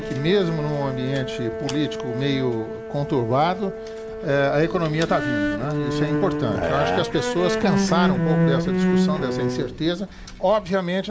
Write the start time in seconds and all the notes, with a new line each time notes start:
0.00 A3
5.08 D4
5.61 D3
6.62 A#3
7.13 B3
7.37 A3
7.62 G3
7.89 F#3
8.16 E3
8.64 F#3
9.18 B2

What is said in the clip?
que mesmo num ambiente político meio conturbado, é, a economia está vindo, né? Isso é importante. É. Eu acho que as pessoas cansaram um pouco dessa discussão, dessa incerteza. Obviamente,